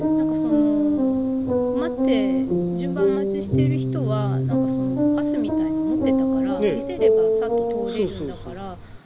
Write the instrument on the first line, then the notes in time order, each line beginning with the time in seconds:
tuba
0.00 D#4
0.48 D4
0.97 C4
1.47 B3
1.97 C4
2.49 F3
2.97 G3
3.51 C3
4.50 C4
4.96 D4
5.47 D#4
6.00 C4
6.48 C#4
6.98 A3
7.48 A#3